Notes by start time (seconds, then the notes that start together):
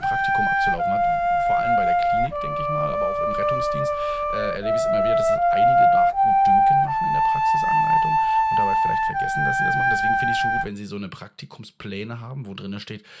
0.00 G5
0.77 F5
2.30 D5
4.61 E5
5.35 F5
6.12 G5
6.86 A5
9.13 G5